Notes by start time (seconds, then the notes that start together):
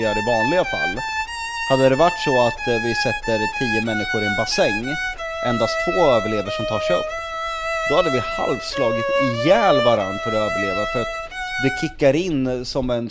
0.00 A5
0.63 G5
0.96 A5
1.27 A#5
1.92 A5
2.57 G#5
3.22 A5
3.53 G#5
3.85 F#5
4.50 G#5
4.83 F#5
5.18 E5
6.45 D#5
7.09 E5
8.72 C#5
9.33 D5
10.00 E5
11.30 F#5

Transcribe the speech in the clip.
göra i vanliga fall. Hade det varit så att eh, vi sätter tio människor i en bassäng, endast två överlever som tar sig upp, då hade vi halvslagit ihjäl varandra för att överleva. För att det kickar in som en